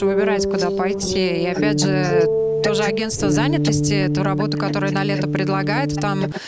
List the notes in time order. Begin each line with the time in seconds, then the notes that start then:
0.00 G3
1.03 F#3
1.55 D3
2.08 A3
3.19 D3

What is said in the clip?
выбирать, куда пойти. И опять же, тоже агентство занятости, эту работу, которую на лето предлагает, там